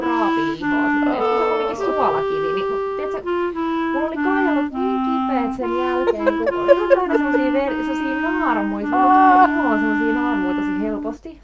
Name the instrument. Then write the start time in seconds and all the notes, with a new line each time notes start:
clarinet
0.00 E4
0.59 D4
1.16 A4
1.77 G4
3.23 F4
3.52 E4
4.12 D4
4.70 C4
5.59 F4
6.15 E4
6.48 F4
7.04 D4
7.63 D#4
8.80 D4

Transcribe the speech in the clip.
raapii ihoa sitten. Oh. Ja kun se on kumminkin suolakivi, niin tiedätkö, mulla oli kainalot niin kipeät sen jälkeen, kun oli ihan täynnä semmosia, ver- semmosia naarmuja. Mulla tulee ihoa semmosia naarmuja tosi helposti.